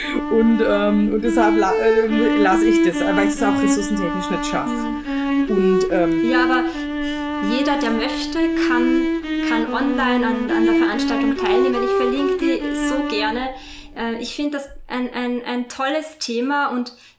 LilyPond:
\new Staff \with { instrumentName = "viola" } { \time 4/4 \tempo 4 = 143 d'2. e'4 | a'4 d'4 e'4 d'4 | cis'4 d'2. | cis'4 fis'4 e'2 |
d'1 | e'2 dis'4 b4~ | b4 e'4 cis'4 fis'4 | g'4 fis'8 e'8 d'2 | }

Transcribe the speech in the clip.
Und, ähm, und deshalb la äh, lasse ich das, weil ich das auch ressourcentechnisch nicht schaffe. Mhm. Und, ähm, ja, aber jeder, der möchte, kann kann online an, an der Veranstaltung teilnehmen. Ich verlinke die so gerne. Äh, ich finde das ein, ein, ein tolles Thema und